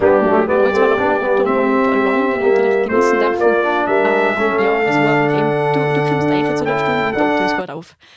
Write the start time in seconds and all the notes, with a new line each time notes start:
0.00 G3 B3 D4 G4
0.23 F#3 A3
0.46 G3 B3 G4 D5
0.72 A3 C4
0.98 B3 D4
1.21 G3 B3
1.44 C4 E5
2.41 G3 A#3
2.88 A3 C4 F4 C5
3.37 A#3 D5
3.63 D4
3.86 G3 A#4 E5
4.35 A3 C#4 A4
4.58 F5
4.83 D3 D4
5.29 F#5
6.17 D4
6.64 C#4 E4 G5
7.12 D4 F#5